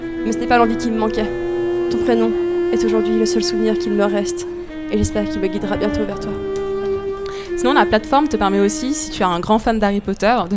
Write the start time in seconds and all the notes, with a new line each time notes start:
0.00 E4
0.92 F4
4.68 D#4
5.62 D4
6.10 G4
7.47 F4
7.96 D#4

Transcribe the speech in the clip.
mais ce n'est pas l'envie qui me manquait. Ton prénom est aujourd'hui le seul souvenir qu'il me reste, et j'espère qu'il me guidera bientôt vers toi. Sinon, la plateforme te permet aussi, si tu es un grand fan d'Harry Potter, de